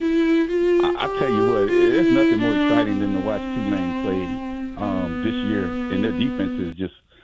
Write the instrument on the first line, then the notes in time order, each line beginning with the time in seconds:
viola
0.00 E4
0.48 F4
1.00 G4
1.68 F4
1.91 E4
2.39 D4
2.85 C4
4.81 B3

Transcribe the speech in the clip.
I, I tell you what, there's nothing more exciting than to watch Tulane play um, this year, and their defense is just